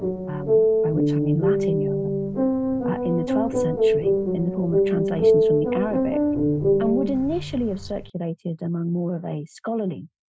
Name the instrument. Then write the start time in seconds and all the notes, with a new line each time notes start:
tuba
0.00 F#3
0.46 A3
0.93 D3
1.40 G3
2.36 C4
2.80 B3
3.27 C4
3.53 B3
3.76 A3
4.03 G3
4.25 F#3
4.71 G3
5.20 A3
5.65 B3
5.92 C4
6.12 D4
6.37 D3
6.63 G3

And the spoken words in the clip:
um, by which I mean Latin Europe, uh, in the 12th century in the form of translations from the Arabic and would initially have circulated among more of a scholarly